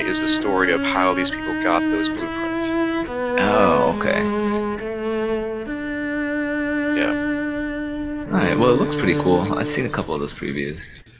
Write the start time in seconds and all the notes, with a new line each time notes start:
0.00 D#4
0.43 C#4
1.29 D#4
2.19 E4
3.06 B3
3.91 G#3
4.79 A3
5.66 D4
8.26 D3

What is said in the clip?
is the story of how these people got those blueprints. Oh, okay. Yeah. All right. Well, it looks pretty cool. I've seen a couple of those previews.